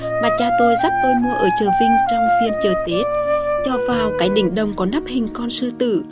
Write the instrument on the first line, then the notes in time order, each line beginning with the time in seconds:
flute
0.00 D#5
0.38 F5
0.78 G5
1.21 G#5
1.65 G5
2.06 F5
2.46 D#5
2.90 D5
3.70 B4